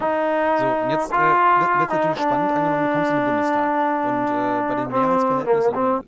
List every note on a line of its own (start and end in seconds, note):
0.00 1.09 D#4
1.11 1.89 F4
1.89 2.16 D#4
2.16 4.89 D4
4.90 5.44 C4
5.44 5.72 A#3
5.74 6.01 C4